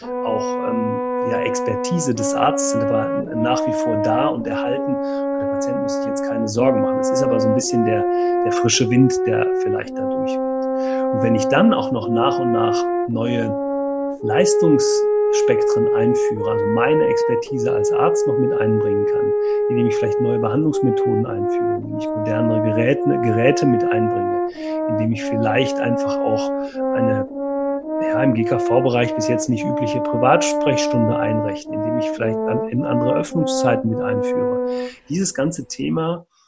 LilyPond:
\new Staff \with { instrumentName = "horn" } { \time 4/4 \tempo 4 = 55 b2 cis'4 dis'4 | cis'2 c'4 f'4 | fis'4 c'2 f'4 | cis'4 gis'2 ais'4 |
gis'2. g'8 f'8 | dis'4 f'4. dis'8 cis'4~ | cis'8 c'8 cis'8 dis'8 f'8 dis'8 d'4~ | d'4 dis'8 a8 d'8 c'8 b4 | }